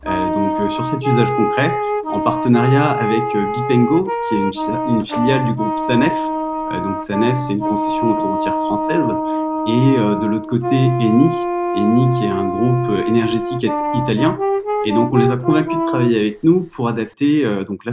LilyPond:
\new Staff \with { instrumentName = "saxophone" } { \time 4/4 \tempo 4 = 119 dis'2 gis'2 | dis'4 gis'2. | ais'4 dis'4 d'4 dis'4~ | dis'2 d'4 dis'4~ |
dis'1~ | dis'4 f'2.~ | f'2. d'4 | dis'8 g'8 gis'8 d'8 g'8 f'8 e'4 | }